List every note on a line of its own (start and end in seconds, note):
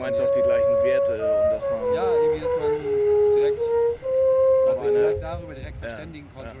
0.00 1.18 C#5
1.18 1.58 D#5
1.59 1.79 C#5
1.79 1.99 B4
1.99 2.39 A#4
2.41 2.60 B4
2.60 2.80 A4
2.80 3.57 G#4
3.57 3.97 A#4
4.02 4.80 C5
4.80 5.20 G#4